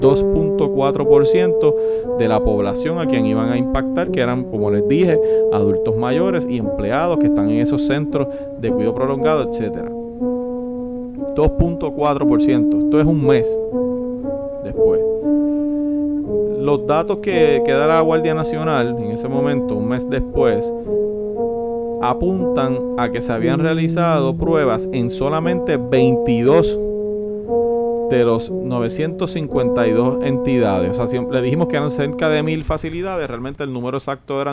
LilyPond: \new Staff \with { instrumentName = "tuba" } { \time 4/4 \tempo 4 = 59 g4 a4 b4 c'4 | fis8 gis8 a4 b8 cis'8 d'4 | cis'8 b8 ais4 b4 cis'4 | d'4 a8 b8 cis'8 a8 d'4 |
gis4 ais2 b4 | ais8 gis8 ais4 b4 e4 | fis4 b8 ais8 gis4 ais4 | fis4 b2. | }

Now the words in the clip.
2.4% de la población a quien iban a impactar, que eran, como les dije, adultos mayores y empleados que están en esos centros de cuidado prolongado, etcétera. 2.4%. Esto es un mes después. Los datos que, que da la Guardia Nacional en ese momento, un mes después, apuntan a que se habían realizado pruebas en solamente 22 de los 952 entidades. O sea, le dijimos que eran cerca de mil facilidades, realmente el número exacto era